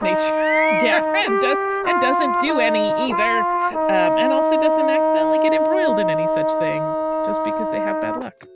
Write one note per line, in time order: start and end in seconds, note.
0.01 1.25 D#4
1.25 1.85 G4
1.85 2.47 F4
2.47 3.09 D#4
3.10 3.72 F4
3.73 8.21 D#4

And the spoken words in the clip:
nature. Yeah. and does and doesn't do any either, um, and also doesn't accidentally get embroiled in any such thing just because they have bad luck.